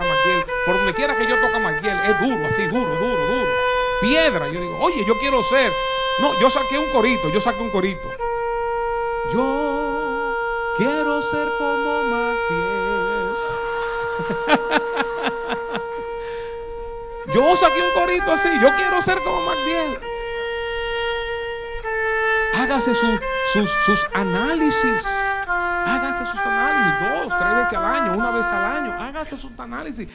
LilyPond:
\new Staff \with { instrumentName = "oboe" } { \time 4/4 \tempo 4 = 66 c''8 b'8 a'4 g'8 a'8 b'4~ | b'4 c''2.~ | c''4 ais'2.~ | ais'1~ |
ais'2. c''4 | g'4 c''4 ais'2 | a'4 ais'8 c''8 d''8 ais'8 a'8 g'8 | f'4 g'4 f'8 e'8 f'4 | }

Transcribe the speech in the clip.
a Magdiel. Por donde quiera que yo toque a Magdiel, es duro, así, duro, duro, duro. Piedra. Yo digo, oye, yo quiero ser. No, yo saqué un corito, yo saqué un corito. Yo quiero ser como Magdiel. yo saqué un corito así, yo quiero ser como Magdiel. Hágase sus, sus análisis Háganse sus análisis dos, tres veces al año, una vez al año. Háganse sus análisis.